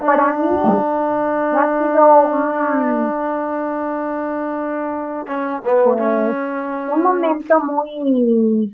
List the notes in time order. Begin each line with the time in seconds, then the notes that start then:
0.00 D4
5.26 C#4
5.64 B3
5.98 C#4